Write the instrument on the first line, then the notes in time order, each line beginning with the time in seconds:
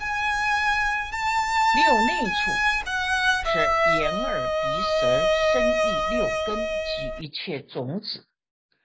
violin
0.00 G#5
1.12 A5
2.24 G#5
2.86 F#5
3.45 E5
4.01 D#5